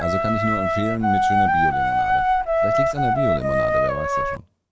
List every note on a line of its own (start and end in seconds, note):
0.00 0.97 E5
1.01 1.47 F#5
1.47 1.71 G5
1.71 2.43 F#5
2.45 2.93 E5
2.95 3.15 F#5
3.15 3.39 E5
3.40 3.88 D#5
3.88 4.36 C#5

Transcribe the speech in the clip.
Also kann ich nur empfehlen mit schöner Bio-Limonade. Vielleicht liegt es an der Bio-Limonade, wer weiß das schon.